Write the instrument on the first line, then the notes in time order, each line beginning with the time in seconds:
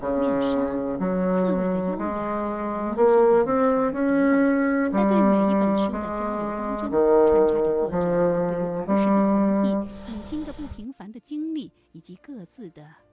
bassoon
0.00 C#3
0.99 F#3
1.98 G#3
2.96 A#3
3.45 C4
3.92 C#4
4.92 G3
5.91 G#3
6.90 D#3
7.90 F3
8.86 G3